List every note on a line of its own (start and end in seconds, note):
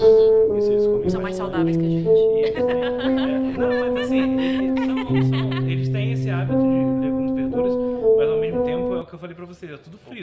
0.00 0.48 A3
0.48 0.99 G#3
1.04 1.53 F#3
1.53 2.04 E3
2.04 2.55 A3
2.56 3.02 B3
3.02 3.53 C4
3.57 4.08 B3
4.08 5.08 C4
5.08 6.48 C3
6.48 7.50 C4
7.52 8.01 B3
8.01 8.52 A3
8.52 9.02 B3